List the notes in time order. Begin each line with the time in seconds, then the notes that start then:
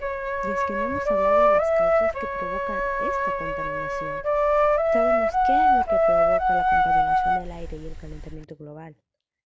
0.00 C#5
1.05 D5
1.58 E5
2.14 C#5
4.24 D5
4.77 E5
5.31 F#5
5.87 E5
6.38 F#5